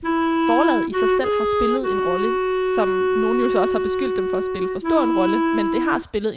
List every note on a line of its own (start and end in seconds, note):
0.02 0.90 E4
0.90 1.20 F#4
1.21 1.80 G#4
1.80 4.80 F#4
4.81 6.01 E4